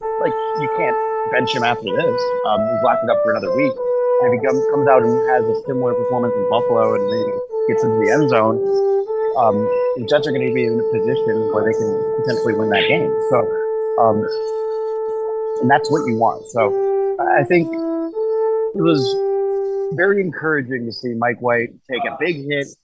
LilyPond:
\new Staff \with { instrumentName = "horn" } { \time 4/4 \tempo 4 = 96 a'2. b'4 | e''4 d''8 c''8 b'4 a'4~ | a'4 b'2. | a'4. g'4 a'8 b'4 |
a'1~ | a'1~ | a'2~ a'8 g'4 f'8 | e'4 a'4 g'2 | }